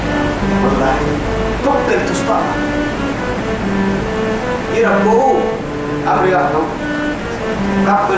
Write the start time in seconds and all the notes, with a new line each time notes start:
0.00 D4
0.38 G3
0.81 D3
1.21 A3
1.58 B3
1.99 C#4
2.39 D4
2.96 C#4
3.18 B3
3.40 A3
3.61 G3
4.01 A3
4.41 B3
4.61 A3
4.81 G3
5.20 A3
5.60 D3
6.78 D4
7.20 A#3
7.39 A3
7.57 G3